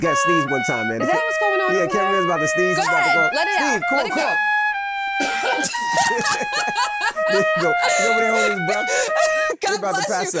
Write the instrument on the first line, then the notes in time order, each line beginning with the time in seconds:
trumpet
0.03 C#5
0.47 F#5
0.99 D#5
1.90 C#5
2.35 D#5
2.86 F5
3.31 G#5
3.80 F5
4.08 F#5
4.26 G#5
4.73 G5
5.72 A#5
6.17 G#5
7.15 D#5
7.62 F5
8.56 F#5
9.07 D#5